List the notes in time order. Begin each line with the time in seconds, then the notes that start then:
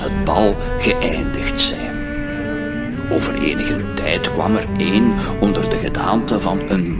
0.00 G3
0.27 A3
0.53 B3
1.14 C#4
1.74 D4
2.94 C#4
3.50 D4
3.82 C#4
4.11 B3
4.40 A3
4.65 G3
5.26 A3
5.83 D3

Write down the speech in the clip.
het bal geëindigd zijn. Over enige tijd kwam er een onder de gedaante van een